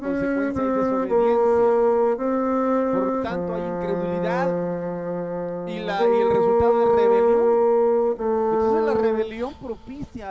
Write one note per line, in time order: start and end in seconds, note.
0.00 0.54 C#4
0.54 1.08 C4
1.08 2.17 A#3
2.17 3.26 C4
3.28 5.97 F3
5.97 8.15 A#3
8.17 9.26 A3